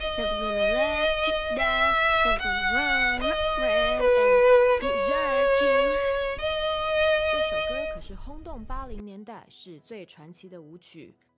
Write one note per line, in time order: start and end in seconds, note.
0.00 1.58 D#5
1.58 2.38 E5
2.39 3.19 F#5
3.20 3.99 D#5
3.99 4.79 B4
4.81 6.38 C#5
6.38 7.98 D#5